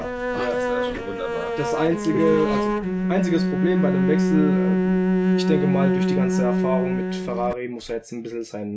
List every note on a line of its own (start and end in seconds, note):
0.00 0.94 B3
0.97 1.90 A#3
1.90 2.81 G#3
2.81 7.50 F#3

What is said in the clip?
Ja, Ach, ja. das wäre schon wunderbar. Das einzige, Richtig. also einziges Problem bei dem Wechsel, ähm, ich denke mal, durch die ganze Erfahrung mit Ferrari muss er jetzt ein bisschen sein